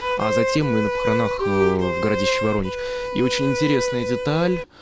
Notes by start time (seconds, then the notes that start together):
0.00 B4
0.19 C5
0.60 B4
1.38 G4
1.80 C5
2.63 B4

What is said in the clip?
а затем мы на похоронах э, в городище Воронеж. И очень интересная деталь,